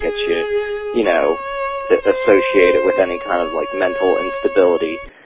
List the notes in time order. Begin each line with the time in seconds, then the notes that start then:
0.00 G#4
1.03 C#5
2.02 C5
3.03 C#5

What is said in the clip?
gets you, you know, associated with any kind of like mental instability.